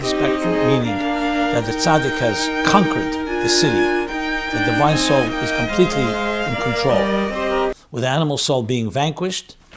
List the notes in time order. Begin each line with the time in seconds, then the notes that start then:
0.00 C4 D#4 G4 D#5
0.41 D#4 G#4
0.82 A#3 D4 A#4 F5
1.61 D#4 G5
3.26 D4 F4 G#5
4.07 D#4 G5
4.51 D4
4.85 C4 D#5 G#5
5.26 A#3 G5
5.68 G#3 C5 F5
6.47 A#3 A#4 D5
6.90 G3 D#5
7.29 C4 G4 C5
7.49 A#4